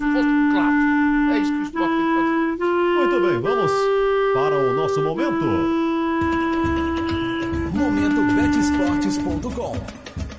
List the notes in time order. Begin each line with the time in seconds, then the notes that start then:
0.00 D4
1.73 E4
2.57 F4
3.42 G4
5.14 E4
7.73 D4